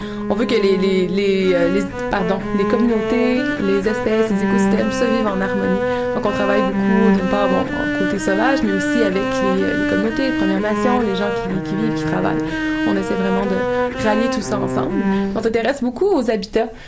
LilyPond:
\new Staff \with { instrumentName = "cello" } { \time 4/4 \tempo 4 = 125 gis2. cis'4 | b8 a8 gis4 a4 d'8 cis'8 | b8 a8 g4 c'4 b4~ | b4 c'4 g4 c'4 |
d'4 dis'4 d'4 c'4 | d'4 dis'4 gis4 ais4 | dis2 dis'4 ais4 | b4 c'4 c4 g4 | }